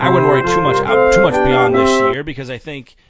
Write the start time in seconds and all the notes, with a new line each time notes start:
0.00 C3 E4 G4 C5
0.42 F3 F4 A4
0.64 G3 A#4
0.85 A3 C4 C5 F5
1.27 B3 D4 G4 G5
1.49 F5
1.71 C4 E5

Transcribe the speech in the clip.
I wouldn't worry too much out too much beyond this year because I think,